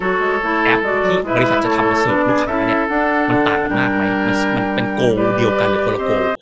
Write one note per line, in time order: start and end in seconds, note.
0.00 0.19 F#3
0.00 0.39 F#4
0.00 1.23 A4
0.00 0.82 C#5
0.19 0.40 G#3
0.43 0.82 A3
0.43 0.84 E4
0.82 1.02 G#3
0.82 1.23 F#4
0.82 1.24 D5
1.02 1.22 F#3
1.22 1.63 G#3
1.22 2.05 E4
1.22 1.63 B4
1.22 1.64 E5
1.63 2.06 A3
1.63 2.24 A4
1.63 2.05 C#5
2.05 2.46 B3
2.05 2.46 D4
2.05 2.46 D5
2.27 2.47 G#4
2.46 2.87 C#4
2.46 2.89 E4
2.46 3.70 A4
2.46 2.87 E5
2.88 5.15 D4
2.88 3.28 D4
2.88 3.68 F#5
3.28 3.68 D3
3.68 5.95 G3
3.68 5.14 A#4
3.68 5.12 G5
5.14 6.35 G4
5.14 5.97 B4
5.14 5.96 D5
5.97 6.35 C4
5.97 6.35 C5
5.97 6.35 D#5